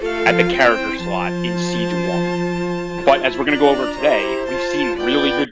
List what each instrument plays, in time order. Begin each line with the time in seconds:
0.00 cello A3, viola F4, violin A4 F5
0.26 cello F3
0.50 cello C4, violin C5 G5
0.78 viola E4
0.98 cello F3, viola F4, violin A5
3.01 cello F4
3.22 cello E4
3.48 cello D4, violin D5 A#5
3.96 cello E4, viola G4, violin C5
4.46 viola F4, cello F4, violin A5
4.95 cello B3, violin D5 G5